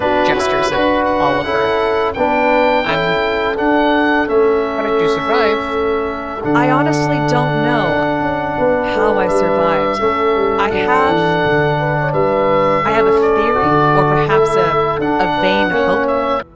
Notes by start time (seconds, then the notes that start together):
0.00 B3 D4 F#4 B4
0.34 C#4 E4
0.71 D4 F#4 B4
1.04 F#5
1.43 C#4 E4 A4
2.13 B3 D4 B4 G5
2.84 C#4 E4 A4
3.57 D4 F#5
4.27 A3 C#4 E5
6.43 D3 D4 F#5
7.88 D4
8.20 C#4
8.57 B3 B4
8.94 A3
9.27 G3 E5
9.99 A3 C#4 A4
10.35 G3
10.69 F#3 D4 F#5
11.07 E3
11.45 D3
11.79 B4
12.00 C#5
12.13 G3 B4 E5
12.83 A3 C#4 A4
13.21 D5
13.54 F#4
13.62 D3
14.27 A3 E4 E5
14.98 D4 F#5
15.36 B4
15.69 A#3 C#4
15.75 C#5
16.07 E5